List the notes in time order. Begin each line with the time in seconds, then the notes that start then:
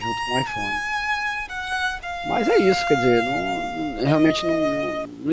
0.00 A#5
0.46 G#5
1.48 F#5
2.02 F5
4.04 D#5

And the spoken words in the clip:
junto com o iPhone. Mas é isso, quer dizer, não, não, realmente não, não, não,